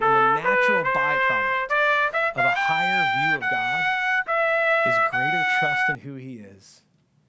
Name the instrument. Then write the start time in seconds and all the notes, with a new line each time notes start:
trumpet
0.00 A4
0.44 B4
0.84 C5
1.69 D5
2.13 E5
2.37 F5
2.55 G5
3.40 F#5
4.26 E5
5.12 F#5